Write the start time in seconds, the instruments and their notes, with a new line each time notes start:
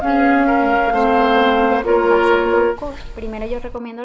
0.00 bassoon C#4, clarinet C#4, oboe G#4, flute F5
0.47 oboe A#4
0.91 bassoon A3, clarinet C4, oboe C5
1.82 bassoon A#3, clarinet F4, oboe A#4, flute C#5